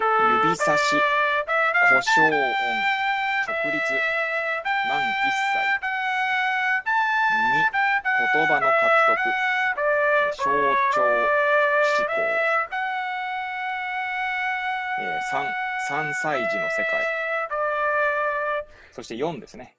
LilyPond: \new Staff \with { instrumentName = "trumpet" } { \time 4/4 \tempo 4 = 103 a'4 d''4. e''8 f''8 a''8 | g''2 e''2 | g''2 fis''4.~ fis''16 a''16~ | a''4~ a''16 g''8 fis''4 e''4 fis''16~ |
fis''8. d''4 cis''4 d''4~ d''16~ | d''8. e''4 fis''2~ fis''16~ | fis''1 | e''2 d''2 | }